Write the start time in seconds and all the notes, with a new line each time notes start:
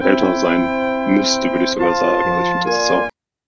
0.00 C4 E4 C5 G5
1.77 F4 A5
2.24 F3
2.65 A#3 D5 G#5